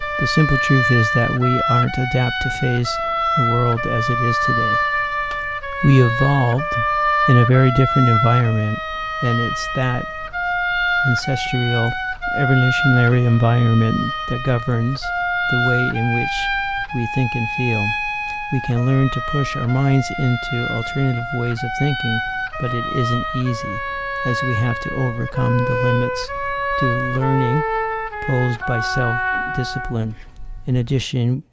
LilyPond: \new Staff \with { instrumentName = "oboe" } { \time 4/4 \tempo 4 = 64 d''4. e''8 fis''4 e''4 | d''2 cis''4 d''4 | e''4 dis''2 f''4 | fis''4 f''4 dis''2 |
f''4 g''4 gis''2 | dis''4 f''2 fis''4 | dis''4 cis''2 b'4 | cis''4 a'4 gis'8 fis'4. | }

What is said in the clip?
the simple truth is that we aren't adapt to face the world as it is today. We evolved in a very different environment, and it's that ancestral evolutionary environment that governs the way in which we think and feel. We can learn to push our minds into alternative ways of thinking, but it isn't easy as we have to overcome the limits to learning posed by self discipline. In addition,